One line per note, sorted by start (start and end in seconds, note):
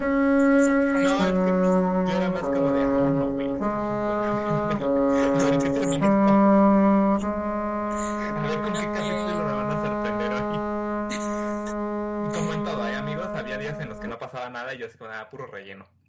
0.00 1.18 C#4
1.18 2.38 F#3
2.41 3.59 C#3
3.59 4.78 G#3
4.78 5.98 C#3
6.00 7.20 G3
7.21 14.11 G#3